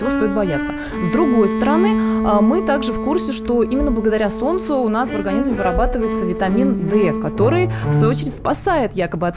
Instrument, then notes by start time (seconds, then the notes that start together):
double bass
0.00 C#4
0.44 D4
0.91 A3
5.09 D4
5.25 C#4
5.55 B3
6.00 A3
6.49 G3
6.91 A3
7.38 A2
7.83 D3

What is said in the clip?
его стоит бояться. С другой стороны, а, мы также в курсе, что именно благодаря солнцу у нас в организме вырабатывается витамин D, который, в свою очередь, спасает якобы от